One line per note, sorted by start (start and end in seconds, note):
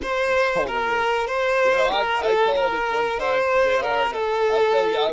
0.02 0.66 C5
0.67 1.27 A#4
1.27 1.91 C5
1.91 2.23 A#4
2.23 2.54 A4
2.55 3.19 A#4
3.19 3.82 C5
3.82 4.13 A#4
4.13 5.09 A4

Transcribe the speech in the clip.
and Sullivan goes, You know, I I called it one time, JR, and I, I'll tell you I